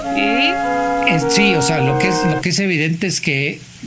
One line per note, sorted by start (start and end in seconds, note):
0.00 0.60 C#4
0.00 1.83 C#4
0.00 1.21 G#4
0.00 1.20 F5
0.60 1.19 B3
1.19 2.39 A#3
1.19 1.81 A#4
1.19 2.40 F#5
1.83 2.42 D#4
1.83 2.42 C5